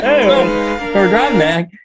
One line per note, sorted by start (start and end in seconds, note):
0.00 0.78 G#3
0.00 0.77 D#4
0.00 0.79 B4
0.00 1.55 F5
0.78 1.55 A#3
0.78 1.55 D4
0.78 1.55 A#4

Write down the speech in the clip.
Anyway, we're driving back,